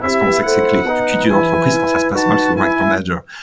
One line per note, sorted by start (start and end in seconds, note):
0.00 0.23 C4
0.00 0.85 E4
0.00 0.44 G4
0.00 0.42 E5
0.24 0.44 B3
0.42 0.84 A3
0.42 0.87 C5
0.42 1.27 F#5
0.84 1.26 B3
0.84 1.29 D#4
0.84 2.79 B4
1.27 1.70 E3
1.27 2.14 E4
1.27 2.12 G#5
1.70 2.12 E4
2.12 2.55 D#4
2.12 2.56 F#4
2.12 2.56 A5
2.56 2.98 E4
2.56 2.98 G#5
2.79 2.98 E5